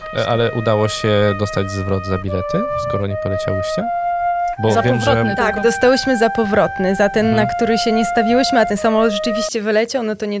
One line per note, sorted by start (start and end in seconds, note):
0.00 2.25 D#5
2.27 3.03 D5
3.07 3.79 D#5
3.79 4.55 F5
4.56 7.20 G5
7.20 8.72 F5
8.73 9.49 D#5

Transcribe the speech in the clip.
E, Ale udało się dostać zwrot za bilety, skoro nie poleciałyście? Bo Za wiem, że... powrotny. Tak, Tylko. dostałyśmy za powrotny. Za ten, na który się nie stawiłyśmy, a ten samolot rzeczywiście wyleciał, no to nie